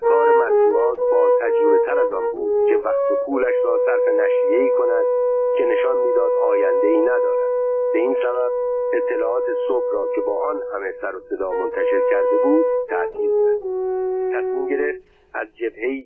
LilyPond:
\new Staff \with { instrumentName = "horn" } { \time 4/4 \tempo 4 = 128 ais'4 gis'8 ais'8 b'4 ais'4 | b'8 ais'8 gis'4 cis''4 b'4~ | b'1~ | b'1~ |
b'1~ | b'1~ | b'8 ais'8 b'2~ b'8 a'8 | gis'4 fis'2. | }